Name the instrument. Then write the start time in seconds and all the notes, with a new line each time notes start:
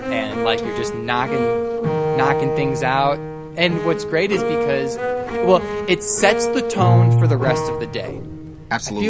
double bass
0.00 C4
0.32 A#3
0.63 G#3
1.25 A#3
1.84 D#3
3.70 G#3
4.35 A#3
4.97 B3
5.29 A#3
5.57 G#3
6.20 A#3
6.79 A#2
7.45 D#3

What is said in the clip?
and like you're just knocking knocking things out. And what's great is because well, it sets the tone for the rest of the day. absolutely I